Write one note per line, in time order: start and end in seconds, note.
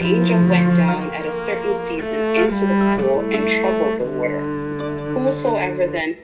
0.00 0.97 F3
0.99 1.99 A#3
2.00 2.49 A3
2.49 2.99 G3
3.00 4.00 A3
4.00 6.00 D3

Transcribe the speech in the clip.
angel went down at a certain season into the pool and troubled the water. Whosoever then